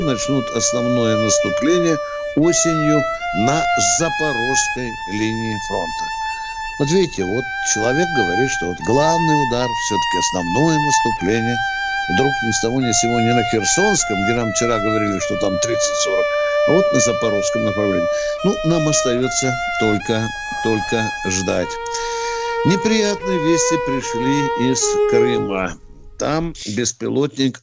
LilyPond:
\new Staff \with { instrumentName = "violin" } { \time 4/4 \tempo 4 = 75 d''2. e''4 | f''4 gis''4 a''2~ | a''4 g''2 a''4 | ais''4 a''4 g''2 |
f''4 g''8 f''8 e''4 d''4~ | d''2. dis''4 | f''4 gis''2 ais'4~ | ais'4 b'4 ais'4 gis'4 | }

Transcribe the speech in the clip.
начнут основное наступление осенью на Запорожской линии фронта. Вот видите, вот человек говорит, что вот главный удар, все-таки основное наступление– вдруг ни с того ни с сего не на Херсонском, где нам вчера говорили, что там 30-40, а вот на Запорожском направлении. Ну, нам остается только, только ждать. Неприятные вести пришли из Крыма. Там беспилотник